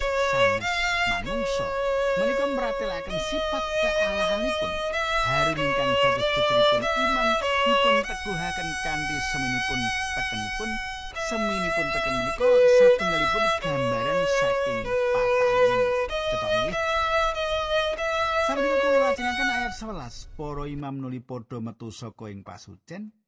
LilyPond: \new Staff \with { instrumentName = "violin" } { \time 4/4 \tempo 4 = 97 cis''4 f''4 cis''2~ | cis''4 dis''2. | e''4 cis''4 d''4 e''4 | cis''4 fis''2.~ |
fis''2 e''2 | b'4 e''4 cis''2 | b'2 dis''4 e''4 | dis''4 e''4 cis''4 fis''4 | }